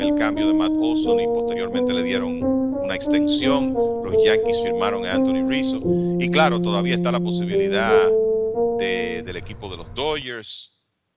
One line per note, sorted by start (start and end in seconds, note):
0.00 0.34 D4
0.35 1.03 D#4
1.05 1.72 A#3
1.72 2.40 B3
2.40 2.72 C4
2.72 3.05 C#4
3.05 3.39 D4
3.42 3.74 C4
3.74 4.08 A#3
4.10 4.43 A3
4.43 5.11 A#3
5.11 5.80 C4
5.84 7.50 F3
7.50 7.84 G3
7.87 8.54 A3
8.54 9.22 A#3